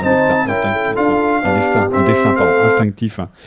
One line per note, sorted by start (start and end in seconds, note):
0.00 0.47 C4
0.00 0.48 D#4
0.00 0.45 C5
0.00 0.47 A5
0.45 0.94 C#4
0.45 0.95 E4
0.45 0.69 A#4
0.45 0.94 G5
0.72 1.42 A4
0.95 1.42 D4
0.95 1.42 F4
0.95 1.90 F5
1.42 1.89 B3
1.42 1.90 D4
1.42 2.39 G4
1.91 2.36 C4
1.91 2.83 C4
1.91 2.36 E5
2.36 2.83 A3
2.36 2.83 A4
2.36 2.83 F5